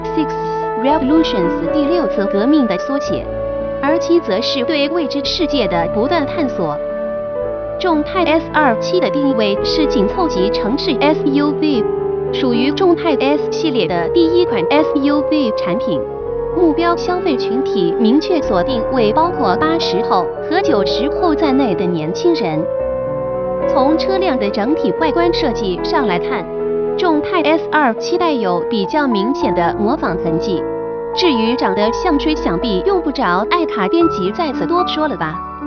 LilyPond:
\new Staff \with { instrumentName = "horn" } { \time 4/4 \tempo 4 = 56 a'4 b'8 cis''8 d''4 cis''4~ | cis''4 d''2. | c''4 b'4 g'2 | a'4 ais'4 c''4 ais'4 |
g'4 c''4 ais'4 gis'4~ | gis'8 ais'8 c''2 ais'4 | gis'2 ais'4 f'4 | ais'2. gis'4 | }